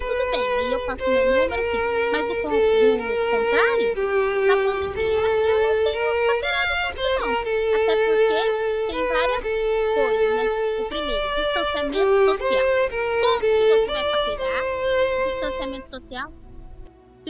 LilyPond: \new Staff \with { instrumentName = "violin" } { \time 4/4 \tempo 4 = 121 b'2 c''4 ais'4~ | ais'4 a'4 ais'2 | g'2 a'2 | ais'4 f''4 c''8 ais'8 a'4~ |
a'2 b'4 a'4~ | a'2 d''2 | g'4 c''4 ais'4 a'4 | d''4 c''2. | }